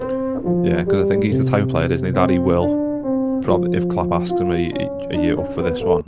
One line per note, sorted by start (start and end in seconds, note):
0.00 0.39 C4
0.44 0.86 F3
0.86 1.29 G3
1.31 2.13 C3
2.13 2.56 C4
2.60 3.03 D4
3.03 3.46 C4
3.47 4.29 F3
4.29 4.72 F4
4.72 5.13 C#4
5.13 5.35 D4
5.35 5.57 C#4
5.59 5.80 B3
5.80 6.01 A3